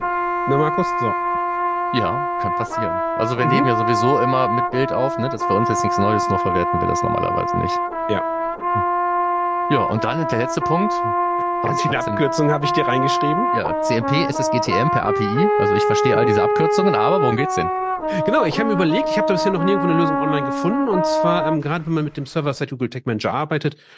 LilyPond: \new Staff \with { instrumentName = "trombone" } { \time 4/4 \tempo 4 = 89 f'1 | e'4 f'2 e'4 | f'2.~ f'8. e'16~ | e'8. f'2 e'4 f'16~ |
f'4.~ f'16 e'4 f'4~ f'16~ | f'16 dis'8 cis'8 dis'8 f'8 g'8 gis'4~ gis'16~ | gis'4.~ gis'16 fis'4 dis'8. cis'8 | dis'4 cis'2 dis'4 | }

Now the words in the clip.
Ne, Markus? So. Ja, kann passieren. Also wir Mhm. nehmen ja sowieso immer mit Bild auf, ne? Das ist für uns jetzt nichts Neues, nur verwerten wir das normalerweise nicht. Ja. Hm. Ja, und dann der letzte Punkt. Was viele Abkürzungen habe ich dir reingeschrieben. Ja, CMP, SSGTM per API. Also ich verstehe all Mhm. diese Abkürzungen, aber worum geht's denn? Genau, ich habe mir überlegt, ich habe da bisher noch nirgendwo eine Lösung online gefunden. Und zwar, ähm, gerade wenn man mit dem Server-Side Google Tag Manager arbeitet